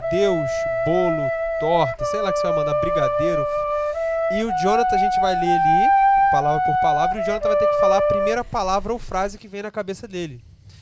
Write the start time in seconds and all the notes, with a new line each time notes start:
0.00 E5
1.98 D5
3.93 E5
4.45 F#5
5.44 G5
6.40 F#5
7.15 E5
7.40 D5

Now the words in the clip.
Deus, bolo, torta, sei lá que você vai mandar, brigadeiro. E o Jonathan, a gente vai ler ali, palavra por palavra, e o Jonathan vai ter que falar a primeira palavra ou frase que vem na cabeça dele.